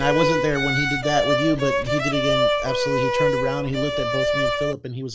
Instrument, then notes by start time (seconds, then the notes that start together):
violin
0.00 B4
0.54 F#5
1.02 D5
1.58 C#5
1.86 D5
1.99 E5
2.12 D5
2.64 B4
3.73 D5